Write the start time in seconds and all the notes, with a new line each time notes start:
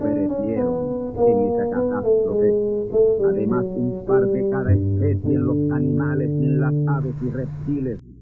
0.00 D4
0.28 C#4
0.55 B3
1.16 A#3
1.74 B3
2.03 A3
2.29 G#3
2.92 A3
3.18 G3
3.48 F#3
4.07 G3
4.65 G2
5.23 D3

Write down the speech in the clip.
perecieron en esa catástrofe. Además, un par de cada especie en los animales y en las aves y reptiles